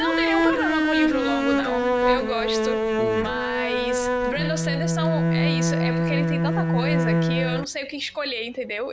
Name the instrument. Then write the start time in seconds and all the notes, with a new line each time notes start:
cello
0.00 E4
0.56 D#4
1.10 C#4
1.65 B3
2.19 A3
3.25 B3
4.35 E3